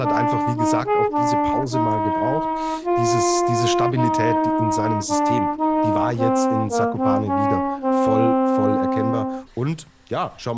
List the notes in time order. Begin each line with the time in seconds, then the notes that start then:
0.00 D4
0.55 D#4
0.84 G#4
1.09 D4
1.69 D#4
2.81 F4
3.92 D#4
5.05 D4
5.56 D#4
6.15 C4
6.67 A#3
6.95 C4
7.23 C#4
7.78 C4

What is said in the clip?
hat einfach, wie gesagt, auch diese Pause mal gebraucht. Dieses, diese Stabilität in seinem System, die war jetzt in Sakopane wieder voll, voll erkennbar. Und ja, schauen